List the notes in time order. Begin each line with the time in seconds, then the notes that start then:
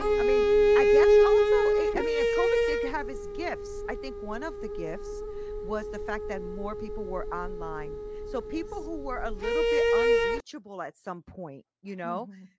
0.00 G#4
1.97 A#4
2.91 G#4
9.43 A#4